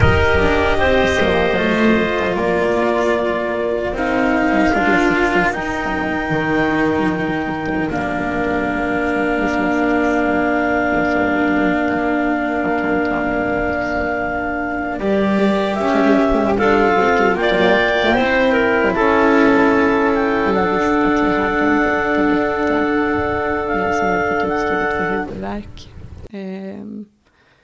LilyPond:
<<
  \new Staff \with { instrumentName = "clarinet" } { \time 4/4 \tempo 4 = 76 dis''2. d''4~ | d''4 f''2 g''4~ | g''2 f''2~ | f''1~ |
f''2. d''4 | e''4 f''4 g''2 | a''4. g''8 fis''2~ | fis''2 f''4 fis''4 | }
  \new Staff \with { instrumentName = "clarinet" } { \time 4/4 ais'4 c''2 ais'4~ | ais'1~ | ais'1~ | ais'1~ |
ais'1~ | ais'4 a'4 d''4 c''8 ais'8 | a'1~ | a'1 | }
  \new Staff \with { instrumentName = "cello" } { \time 4/4 g'2 f'2~ | f'4 dis'4 f'4 dis'4~ | dis'2 d'2~ | d'1~ |
d'2. g'4~ | g'4 f'2 e'4~ | e'2 d'2~ | d'1 | }
  \new Staff \with { instrumentName = "double bass" } { \time 4/4 dis'8 d'8 c'8 ais8 a4 ais4~ | ais4 c'4 d'4 dis'4 | dis2 ais2~ | ais1~ |
ais2. g4 | cis'4 d'8 c'8 ais4 c'4 | cis'2 d'2~ | d'1 | }
>>